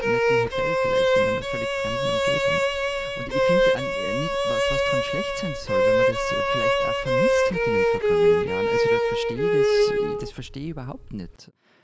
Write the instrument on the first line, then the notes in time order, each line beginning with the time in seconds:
violin
0.00 A#4
0.50 C5
1.41 C#5
3.30 C5
3.76 C#5
5.67 C5
6.12 C#5
7.05 C5
7.53 A#4
8.01 G#4
8.46 A#4
9.35 G#4